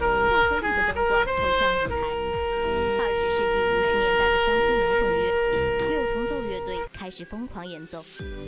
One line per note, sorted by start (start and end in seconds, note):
0.00 0.62 A#4
0.62 0.93 G#4
0.95 1.26 A#4
1.26 1.88 C5
1.89 6.88 A#4